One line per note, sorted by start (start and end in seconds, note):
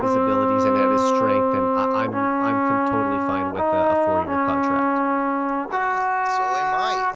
0.00 2.11 C4
2.11 3.54 C#4
3.57 4.26 D#4
4.26 5.69 C#4
5.71 7.14 F#4